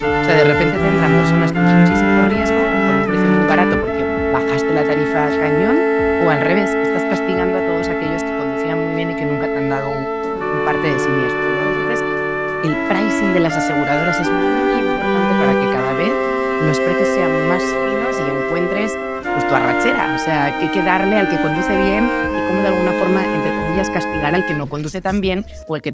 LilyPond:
<<
  \new Staff \with { instrumentName = "trumpet" } { \time 4/4 \tempo 4 = 78 f''4 e''4 f''4 e''4 | d''4 e''2.~ | e''1~ | e''4. d''2~ d''8~ |
d''8 e''4 f''4 g''4.~ | g''8 e''2.~ e''8~ | e''4 f''4 g''2~ | g''4 gis''2. | }
  \new Staff \with { instrumentName = "violin" } { \time 4/4 a'4 g'4 a'2~ | a'1~ | a'1~ | a'1~ |
a'2~ a'8 g'4 b'8~ | b'8 c''2.~ c''8~ | c''4 ais'2. | c''1 | }
  \new Staff \with { instrumentName = "clarinet" } { \time 4/4 d'4 cis'4 d'4 cis'4 | d'4 cis'2.~ | cis'1~ | cis'4. fis'2~ fis'8~ |
fis'8 e'4 d'2 g'8~ | g'1~ | g'4 f'4 dis'2~ | dis'1 | }
  \new Staff \with { instrumentName = "cello" } { \time 4/4 d4 e4 f8 g8 a8 g8 | fis8 g8 a2.~ | a1~ | a4. d2~ d8~ |
d8 cis'4 d'4 b4 g8~ | g8 c'2.~ c'8~ | c'4 d'4 dis'4. d'8 | c'8 ais8 gis2. | }
>>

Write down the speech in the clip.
O sea, de repente te entran personas con muchísimo riesgo por un precio muy barato porque bajaste la tarifa cañón o al revés, estás castigando a todos aquellos que conducían muy bien y que nunca te han dado un, parte de siniestro, ¿no? Entonces, el pricing de las aseguradoras es muy importante para que cada vez los precios sean más finos y encuentres pues tu arrachera, o sea, que hay que darle al que conduce bien y cómo de alguna forma, entre comillas, castigar al que no conduce tan bien o el que